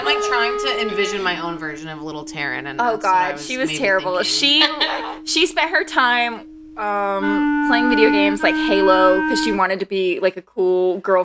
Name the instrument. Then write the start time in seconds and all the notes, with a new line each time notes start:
clarinet
0.01 G#4
1.19 D#4
7.19 D4
8.38 D#4